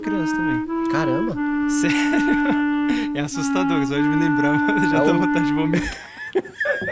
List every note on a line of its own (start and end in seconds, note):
0.00 0.65 D#4
0.66 1.31 E4
1.33 3.28 D4
3.30 3.92 C#4
3.92 5.87 D4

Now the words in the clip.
criança também. Caramba. Sério? É assustador, só de me lembrar, já É dá vontade de vomitar.